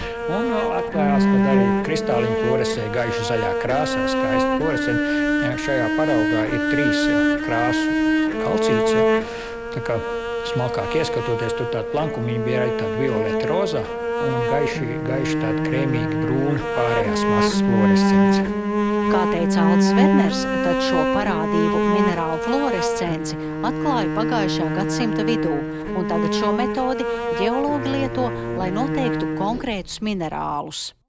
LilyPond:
\new Staff \with { instrumentName = "cello" } { \time 4/4 \tempo 4 = 65 ais4 g4 a4 ais4 | c'4 d'4 dis'4 d'4 | dis'4 a4 ais2~ | ais4 a2 ais4 |
dis2 ais8 gis8 g4 | gis4 g4 c'4 gis4 | ais4 dis2. | gis4 ais4 ais,4 dis4 | }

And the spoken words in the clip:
un nu, atklājās, ka arī kristāliņi fluorescē gaiši zaļā krāsā, skaisti fluorescenti. Šajā paraugā ir trīs krāsu kalcīts. Ja. Tā kā smalkāk ieskatoties, tur tāda plankumiņa bija arī tāda violeta rozā un gaiši, gaiši tāda krēmīga brūna pārējās masas fluorescence. Kā teica Aldis Werners, tad šo parādību minerālu fluorescenci atklāja pagājušā gadsimta vidū, un tagad šo metodi ģeologi lieto, lai noteiktu konkrētus minerālus.